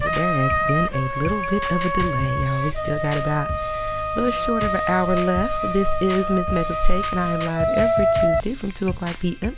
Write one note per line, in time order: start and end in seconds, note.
0.00 0.90 D#5
0.91 2.73 C#5
2.74 7.51 D#5
7.52 8.40 E5